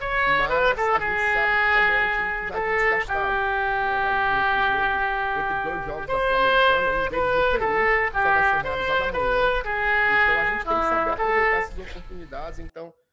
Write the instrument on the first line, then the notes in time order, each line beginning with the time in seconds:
oboe
0.00 C#5
0.49 B4
0.77 A4
0.99 G#4
2.53 A4
3.08 G4
6.08 C5
7.12 B4
7.59 A4
8.13 G4
8.63 C5
9.13 B4
9.64 G#4
10.65 E4
11.18 A4